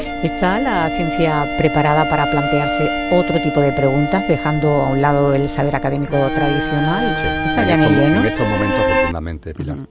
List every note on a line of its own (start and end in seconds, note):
0.00 6.08 A#3
0.00 6.08 D4
0.00 8.35 A#4
0.00 6.10 F5
6.08 7.60 D#3
6.08 9.11 D#4
6.08 8.35 G5
7.62 8.38 D#4
8.35 9.11 C4
8.35 9.11 C5
8.35 9.11 A5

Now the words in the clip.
¿Está la ciencia preparada para plantearse otro tipo de preguntas, dejando a un lado el saber académico tradicional? Sí. Está ya en, ello, ¿no? En estos momentos, rotundamente, Pilar.